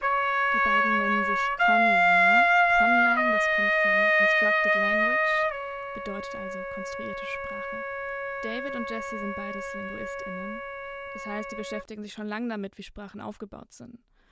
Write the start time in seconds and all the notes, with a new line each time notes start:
0.01 C#5
1.58 F5
3.16 D#5
5.50 C#5